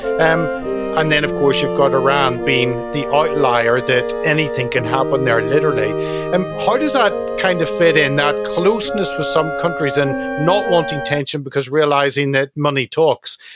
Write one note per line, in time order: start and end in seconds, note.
0.00 0.60 A3
0.00 1.18 C4
0.00 0.60 C5
0.00 0.61 F5
0.61 1.21 G3
0.61 1.20 A#4
0.61 1.19 D#5
1.19 2.35 F3
1.19 2.96 F4
1.19 2.38 A4
1.19 1.78 D5
1.78 2.37 D#5
2.35 4.70 A#3
2.35 6.50 A#4
2.35 4.71 D5
2.97 3.56 G4
3.56 4.73 G#4
4.71 6.50 D#3
4.71 6.50 G4
4.71 8.83 D#5
6.50 7.08 G#3
6.50 10.02 G#4
6.50 8.83 C5
7.08 7.67 A#3
7.67 8.83 G#3
8.83 10.01 C#4
8.83 11.18 C#5
8.83 10.03 F5
10.03 10.62 C4
10.03 11.19 A#4
10.03 11.19 G5
10.62 11.19 A#3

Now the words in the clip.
Um, and then, of course, you've got Iran being the outlier that anything can happen there, literally. Um, how does that kind of fit in that closeness with some countries and not wanting tension because realizing that money talks,